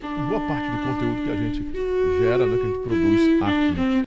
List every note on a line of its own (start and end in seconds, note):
0.02 1.74 D4
1.74 2.90 F#4
2.90 3.45 E4
3.45 3.74 D4
3.76 4.04 C4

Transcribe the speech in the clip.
boa parte do conteúdo que a gente gera, né, que a gente produz aqui.